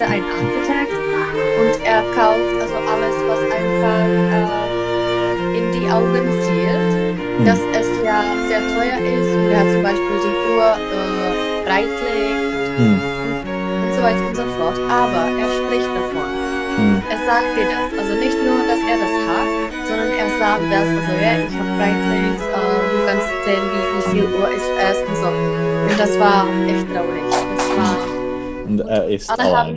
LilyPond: <<
  \new Staff \with { instrumentName = "violin" } { \time 4/4 \tempo 4 = 67 ais'4. c''8 d''4 c''4~ | c''4 d''4 c''2 | ais'4 f''4 c''4 cis''4 | dis''4 f''2 cis''4 |
dis''2 fis''4 gis''4 | a''2 fis''4 gis''4 | fis''4 e''2 dis''4 | cis''2 b'2 | }
  \new Staff \with { instrumentName = "violin" } { \time 4/4 f'4 g'8 a'8 ais'2 | a'4 ais'4. g'8 a'4 | f'2 a'4 ais'4 | gis'2. ais'4 |
fis'2. b'4 | a'4 cis''4 b'2 | ais'4 b'4 cis''4 b'4~ | b'4 ais'4 fis'2 | }
  \new Staff \with { instrumentName = "viola" } { \time 4/4 d'4 dis'4 f'4 g'4 | f'2.~ f'8 dis'8 | d'4 c'4 f'2 | dis'4 cis'2. |
b2 cis'4 dis'4 | e'2 dis'4 e'8 dis'8 | cis'4 gis'4 fis'2 | gis'4 fis'8 e'8 d'2 | }
  \new Staff \with { instrumentName = "cello" } { \time 4/4 ais4 dis4 ais,4 dis4 | f4 ais,4 f2 | ais,4 a4 f4 ais4 | c'4 cis'4 cis4 fis4 |
b,4 b4 ais4 b4 | cis'4 a4 b4 e4 | fis4 gis4 ais4 b4 | e4 fis4 b,2 | }
>>